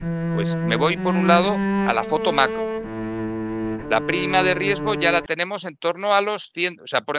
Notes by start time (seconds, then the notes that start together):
0.00 E3
0.95 F#3
1.45 G3
1.92 A3
2.84 A2
3.81 D3